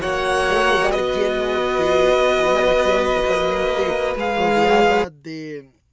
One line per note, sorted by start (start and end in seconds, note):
0.00 0.92 A#3
0.00 4.15 F#4
0.00 0.91 C#5
0.00 0.91 F#5
0.91 3.23 B3
0.91 5.04 B4
0.91 4.14 D#5
3.25 4.15 A#3
4.15 5.04 G#3
4.15 5.04 G#4
4.15 5.04 F5